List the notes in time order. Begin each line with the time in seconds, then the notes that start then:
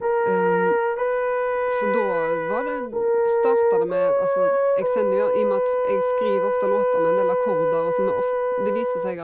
0.00 A#4
0.97 B4
2.92 A#4
3.88 C#5
4.81 B4